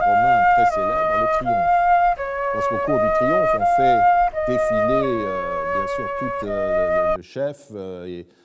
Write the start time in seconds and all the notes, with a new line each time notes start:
0.00 F5
0.70 D#5
1.44 F5
2.17 C#5
2.87 D#5
3.59 F5
4.32 D#5
5.02 C#5
6.46 D#5